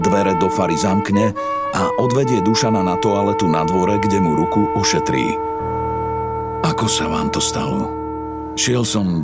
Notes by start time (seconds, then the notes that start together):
0.00 A4
1.09 B4
1.33 C#5
1.76 B4
2.20 A4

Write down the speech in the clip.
dvere do fary zamkne a odvedie Dušana na toaletu na dvore, kde mu ruku ošetrí. Ako sa vám to stalo? Šiel som